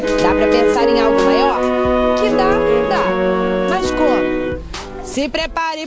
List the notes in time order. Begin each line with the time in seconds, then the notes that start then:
0.00 G#3 D#4 G#4 B4
0.77 A#3 C#4 C#5
1.14 F#4
1.52 B3 D#5
2.25 E3 G#4 C#5
2.67 A#3
2.85 G#3
3.04 F#3 A#3 F#4
3.80 B2 D#4 B4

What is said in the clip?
Dá para pensar em algo maior? Que dá, dá. Mas como? Se prepare